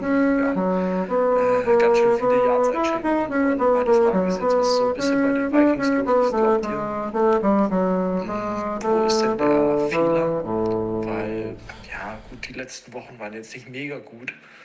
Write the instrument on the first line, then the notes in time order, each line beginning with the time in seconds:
bassoon
0.00 C#4
0.55 F#3
1.07 B3
1.65 A#3
2.19 B3
2.72 E4
3.03 D#4
3.29 C#4
3.58 B3
3.85 A#3
4.12 F#3
4.39 B3
4.97 C#4
5.51 D4
5.76 C#4
6.05 B3
6.31 A3
6.62 G#3
7.12 A3
7.42 G3
7.70 F#3
8.26 G#3
8.81 A3
9.37 D3
9.90 E3
10.43 A2